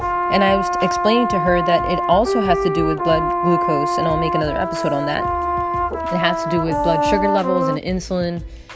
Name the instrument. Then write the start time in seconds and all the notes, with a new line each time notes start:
trombone
0.00 F4
2.24 G4
2.98 F4
4.45 E4
5.17 F4
5.93 E4
6.68 D4
7.41 C4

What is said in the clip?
And I was explaining to her that it also has to do with blood glucose, and I'll make another episode on that. It has to do with blood sugar levels and insulin